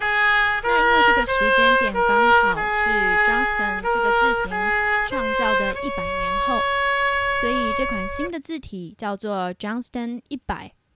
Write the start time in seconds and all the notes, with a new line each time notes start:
0.00 G#4
0.63 A#4
1.27 C5
1.94 A#4
2.55 G#4
3.83 A#4
4.50 G#4
5.11 C5
5.74 C#5